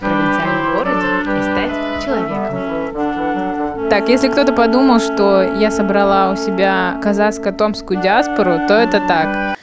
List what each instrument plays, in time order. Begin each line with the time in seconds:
0.01 bassoon G3, clarinet D4, oboe G4, flute B4
0.41 bassoon F#3, clarinet E4, flute C5
0.64 bassoon E3
0.82 bassoon F#3, clarinet D4, oboe A4, flute D5
1.01 flute C5
1.24 bassoon G3, oboe G4, flute B4
1.65 bassoon G#3, oboe B4, flute E5
2.07 bassoon A3, clarinet C#4, oboe A4
2.28 bassoon G3, clarinet B3
2.50 bassoon F#3, clarinet C#4
2.67 bassoon E3
2.93 bassoon D3, clarinet D4, flute F#5
3.15 bassoon E3
3.34 bassoon F#3
3.57 bassoon D3
3.72 bassoon A3, clarinet C#4, flute E5
7.90 clarinet D4, bassoon D4, flute F#5
8.75 bassoon F#3, flute A5
9.17 bassoon G3, oboe B4, flute G5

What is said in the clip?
провинциальном городе и стать человеком. Так, если кто-то подумал, что я собрала у себя казахско-томскую диаспору, то это так.